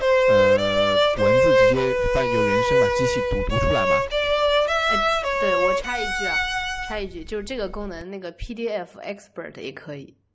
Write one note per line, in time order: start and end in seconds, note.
0.00 0.58 C5
0.58 1.16 D5
1.17 1.74 C5
1.74 3.49 B4
3.49 4.07 C#5
4.11 4.67 D5
4.67 5.23 E5
5.23 5.81 C#5
5.83 7.00 F#5